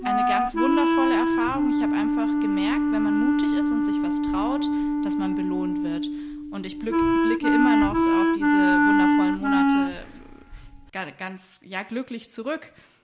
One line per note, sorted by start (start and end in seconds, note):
0.00 0.50 B3
0.53 1.50 E4
1.50 6.87 D4
6.88 7.38 E4
7.40 7.90 D4
7.90 8.38 E4
8.38 9.38 D4
9.40 9.90 C#4